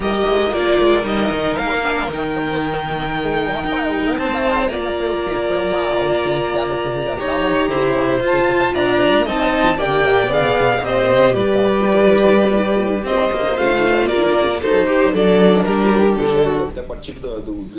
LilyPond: <<
  \new Staff \with { instrumentName = "violin" } { \time 4/4 \tempo 4 = 115 dis''4 d''4 dis''4 f''4 | g''1 | a''4 ais''2.~ | ais''2.~ ais''8. a''16~ |
a''8. ais''4 a''4 g''4 f''16~ | f''8. dis''4 d''2~ d''16~ | d''4 dis''4 f''4 d''4 | c''4 d''4 ais'4 a'4 | }
  \new Staff \with { instrumentName = "violin" } { \time 4/4 ais'1~ | ais'1 | c''4 d''2.~ | d''4.~ d''16 cis''4 c''4~ c''16~ |
c''8. d''4 dis''4 d''4~ d''16~ | d''8. c''4 b'2~ b'16~ | b'4 c''2 ais'4 | a'8 g'8 a'4 g'4. fis'8 | }
  \new Staff \with { instrumentName = "viola" } { \time 4/4 g'4 f'4 dis'4. d'8 | dis'1~ | dis'4 f'2.~ | f'4.~ f'16 g'2 f'16~ |
f'4.~ f'16 dis'4 g'4 gis'16~ | gis'8. g'2.~ g'16~ | g'2 f'2 | fis'8 g'8 d'2. | }
  \new Staff \with { instrumentName = "cello" } { \time 4/4 g8 gis8 ais8 gis8 g8 dis8 ais4 | dis2. dis'4 | c'4 ais2.~ | ais4.~ ais16 dis'4 e'4 f'16~ |
f'8. d'4 c'4 ais4 b16~ | b8. c'4 g2~ g16~ | g4 c'8 ais8 a4 ais4 | dis'4 fis4 g4 d4 | }
>>